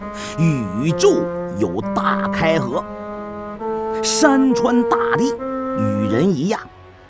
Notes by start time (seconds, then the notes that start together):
0.00 G#3
0.87 F3
1.81 G3
2.70 G#3
3.58 A3
4.48 A#3
5.37 C4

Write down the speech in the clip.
宇宙有大开合。山川大地与人一样，